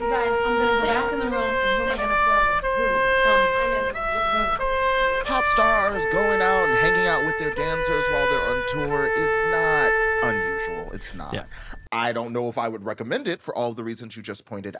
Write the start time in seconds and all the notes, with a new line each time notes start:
0.00 A#4
1.30 C5
1.97 D5
2.62 C5
3.93 E5
4.59 C5
5.24 D5
5.94 A4
7.56 B4
8.89 A4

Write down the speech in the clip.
You guys, I'm gonna go back in the room, and who am I gonna flirt with? Who? Tell me. I know who. Who? Pop stars going out and hanging out with their dancers while they're on tour is not unusual. It's not. Yeah. I don't know if I would recommend it for all the reasons you just pointed